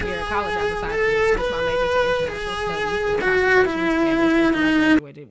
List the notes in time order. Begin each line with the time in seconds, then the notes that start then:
0.00 G#4
0.90 A4
1.37 B4
2.27 G#4
3.21 F#4
3.65 E4
4.53 D#4